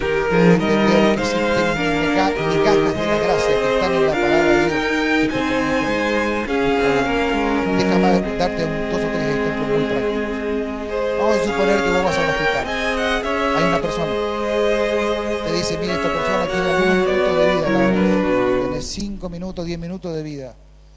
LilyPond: <<
  \new Staff \with { instrumentName = "violin" } { \time 4/4 \tempo 4 = 102 ais'4 dis''4 f''2 | dis''2. f''4 | g''4 gis''2 f''4~ | f''4 dis''2.~ |
dis''2.~ dis''8 f''8~ | f''8 g''4 gis''8 fis''8 e''4 dis''8~ | dis''2. e''4 | fis''4 d''4 cis''8 b'4. | }
  \new Staff \with { instrumentName = "violin" } { \time 4/4 g'8 gis'8 ais'4 c''4 ais'4~ | ais'4 c''2 ais'4~ | ais'4 c''2 gis'4 | ais'2 gis'2~ |
gis'2~ gis'8 c''4 cis''8~ | cis''4. dis''4 cis''4 c''8~ | c''2. cis''4~ | cis''4. b'8 ais'4 fis'4 | }
  \new Staff \with { instrumentName = "viola" } { \time 4/4 dis'2. d'4 | g'4 gis'4. g'8 f'4 | dis'2. cis'4~ | cis'2 c'2~ |
c'2~ c'8 gis'4.~ | gis'8 ais'4 gis'2~ gis'8~ | gis'1 | fis'2 e'8 d'4. | }
  \new Staff \with { instrumentName = "cello" } { \time 4/4 dis8 f8 g4 gis4 ais4 | dis4 gis8 ais8 c'4 d'4 | dis'4 c'4 gis4 cis'8 c'8 | ais8 gis8 fis4 gis2~ |
gis2.~ gis8 cis'8~ | cis'8 c'8 ais8 c'4 cis'4 gis8~ | gis2. cis'8 b8 | ais8 fis8 b4 fis4 b,4 | }
>>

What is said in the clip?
entender que existen migajas de la gracia que están en la palabra de Dios que te permiten buscar a Dios. Déjame darte un, dos o tres ejemplos muy prácticos. Vamos a suponer que vos vas a un hospital. Hay una persona. Te dice, mire, esta persona tiene algunos minutos de vida nada más. Tenés cinco minutos, diez minutos de vida.